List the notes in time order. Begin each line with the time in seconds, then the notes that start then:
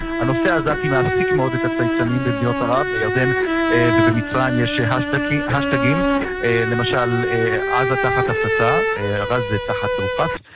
0.00 E4
0.72 F#4
1.38 E4
2.07 C#4
2.75 F#4
3.45 E4
4.12 D4
5.52 C#4
6.24 F#4
7.58 G4
8.29 A4
8.96 B4